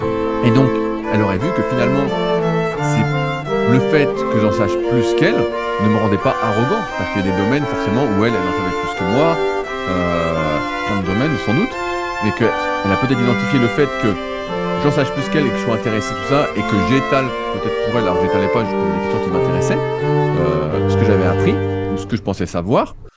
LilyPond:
<<
  \new Staff \with { instrumentName = "violin" } { \time 4/4 \tempo 4 = 87 a'4. b'8 c''4 d''8 e''8 | f''4 e''8 d''8 c''4 d''4~ | d''4 g''2. | f''2 e''4 f''4 |
g''4 a''4 g''4 f''4 | e''8 d''2~ d''8 e''4 | f''8 e''8 d''4. c''8 ais'4 | a'2 g'2 | }
  \new Staff \with { instrumentName = "viola" } { \time 4/4 e'2 a'2~ | a'4 g'4. f'4. | ais'4 d''4 c''8 ais'8 a'4~ | a'4 g'4 c''4. b'8 |
c''2 d''4 b'4 | c''2 b'4 c''4~ | c''4. ais'8 a'4 g'4~ | g'4 fis'4 d'2 | }
  \new Staff \with { instrumentName = "trombone" } { \time 4/4 c'4. d'8 e'4 a4 | d'8 c'8 ais4 c'4 ais4 | f'4. d'8 dis'8 d'8 e'4 | f'4 d'4 g'4 f'4 |
g'4 f'4 d'4 g'4~ | g'4 a'4 g'2 | f'4. g'8 d'2 | dis'4 d'8 c'8 ais2 | }
  \new Staff \with { instrumentName = "double bass" } { \time 4/4 a2~ a8 g8 f8 e8 | d4 g4 a4 ais4~ | ais4 b4 c'4 cis'4 | d'4 b4 c'4 d'4 |
e'4 f'4 b4 g4 | c'4 f4 g4 c'8 ais8 | a4 ais4 fis4 g4 | c4 d4 g,2 | }
>>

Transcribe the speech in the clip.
Et donc, elle aurait vu que finalement, c'est le fait que j'en sache plus qu'elle ne me rendait pas arrogant, parce qu'il y a des domaines forcément où elle, elle en savait plus que moi, euh, plein de domaines sans doute, et qu'elle a peut-être identifié le fait que j'en sache plus qu'elle et que je sois intéressé, tout ça, et que j'étale peut-être pour elle, alors que j'étalais pas, je posais des questions qui m'intéressaient, euh, ce que j'avais appris, ou ce que je pensais savoir,